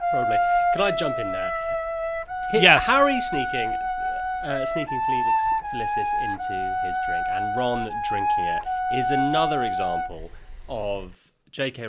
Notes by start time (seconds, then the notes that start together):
0.00 F5
0.75 E5
2.27 F#5
4.48 E5
4.86 A5
5.61 G#5
6.37 F#5
7.88 G#5
8.63 F#5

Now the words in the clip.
Probably. Can I jump in there? Hi- Yes. Harry sneaking, uh, sneaking Felix Felicis into his drink, and Ron drinking it is another example of J.K.